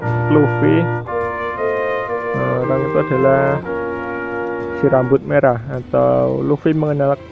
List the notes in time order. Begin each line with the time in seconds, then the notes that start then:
0.00 A#2 D4 F4 A#4
1.06 A#3 F4 A#4 D5
1.56 A3 C5 D#5
2.06 A#3 A#4 D5
2.60 D#3 G4 C5
3.10 F3 F4 A4
3.35 D#4
3.64 A#3 C#4 F4 A#4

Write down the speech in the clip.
Luffy. Orang itu adalah si rambut merah atau Luffy mengenal